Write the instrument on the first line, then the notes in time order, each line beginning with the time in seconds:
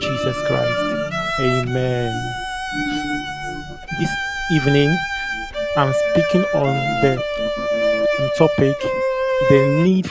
violin
0.01 D5
1.11 E5
1.66 F#5
3.87 G5
5.54 D5
6.63 F5
7.16 D5
8.79 C5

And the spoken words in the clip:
Jesus Christ. Amen. This evening, I'm speaking on the um, topic the need